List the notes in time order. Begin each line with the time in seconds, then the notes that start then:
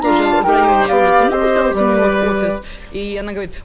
0.00 D4 F4 F5 A#5
0.23 A5
0.43 D#4 G4 A#4 G5
0.67 C5
0.87 B3 D5 F5
1.29 C4 C5 D#5
1.73 G3 B4 D5